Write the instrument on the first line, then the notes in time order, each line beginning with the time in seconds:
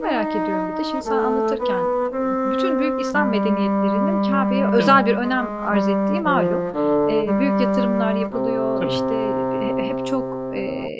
bassoon
0.00 D#4
1.04 A3
1.58 B3
2.11 C4
3.13 G3
5.21 G#3
5.70 G3
6.24 F3
6.72 D3
7.26 G3
8.30 C3